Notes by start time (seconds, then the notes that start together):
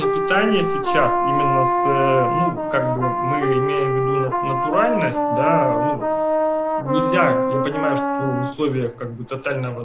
0.00 G4
0.85 F4
2.55 D#4
3.00 F4
3.41 G4
4.30 F4
4.71 D#4
5.12 D4
6.00 D#4
6.85 C4
7.70 C#4